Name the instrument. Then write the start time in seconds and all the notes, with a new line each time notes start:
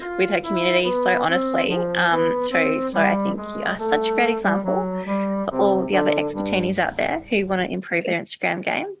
bassoon
0.00 F4
0.42 E4
0.82 B3
1.28 C4
1.67 F3
2.09 B3
2.49 C4
2.93 G3
3.36 G#3
3.78 A3
4.43 G3
4.63 F#3
5.05 G3
5.50 C3
5.90 D3
6.31 G2